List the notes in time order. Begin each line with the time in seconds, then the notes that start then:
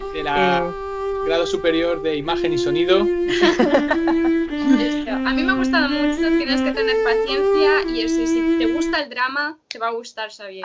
0.00 G4
2.25 F4
3.65 D4
3.92 E4
4.50 D4
5.07 C4
5.89 D4
6.17 E4
6.45 C4
6.74 A4
7.27 G4
7.83 E4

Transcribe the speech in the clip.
De la Eh, grado superior de imagen y sonido. A mí me ha gustado mucho, tienes que tener paciencia y eso, y si te gusta el drama, te va a gustar Xavier.